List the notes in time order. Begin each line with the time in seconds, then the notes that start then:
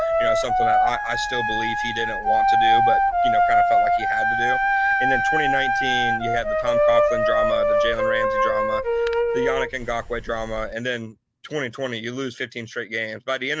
0.00 E5
0.46 F#5
0.91 G#5
2.23 G5
3.11 F5
3.98 G5
6.19 F5
6.42 D#5
6.64 D5
7.07 D#5
7.51 D5
7.97 C5
8.83 A#4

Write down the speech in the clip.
you know, something that I, I still believe he didn't want to do, but, you know, kind of felt like he had to do. And then 2019, you had the Tom Coughlin drama, the Jalen Ramsey drama the Yannick Ngakoue drama, and then 2020 you lose 15 straight games by the end